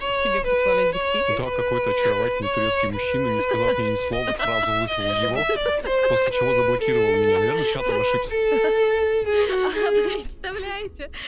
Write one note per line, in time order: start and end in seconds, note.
0.00 0.44 C#5
0.44 0.92 B4
0.92 1.41 C#5
1.45 2.42 B4
2.42 2.90 C#5
2.93 4.12 B4
4.12 4.36 D#5
4.39 4.86 E5
4.86 5.35 D#5
5.35 5.56 E5
5.56 5.80 D5
5.85 6.30 C5
6.30 6.79 B4
6.79 7.77 A4
7.78 8.27 B4
8.30 9.25 A4
9.25 9.48 G#4
9.48 9.73 F#4
9.74 10.22 G#4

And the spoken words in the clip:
Тебе присылали дикпики? Да, какой-то очаровательный турецкий мужчина, не сказав мне ни слова, сразу выслал его, после чего заблокировал меня. Наверное, чатом ошибся. А представляете?